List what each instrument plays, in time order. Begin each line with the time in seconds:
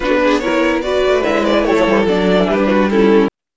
0.00 cello B3, viola D4, violin F#4 B4
0.23 violin G#4
0.38 viola E4, violin A#4 C#5
0.81 viola F#4, violin B4 D5
1.07 cello A3
1.23 cello G#3, viola E4, violin E5
1.44 violin D5
1.64 cello A3, violin A4 C#5
1.86 cello G3
2.05 cello F#3, viola D4, violin D5
2.47 cello G3, violin G4 B4
2.68 violin F#4
2.90 viola C#4, violin E4 A4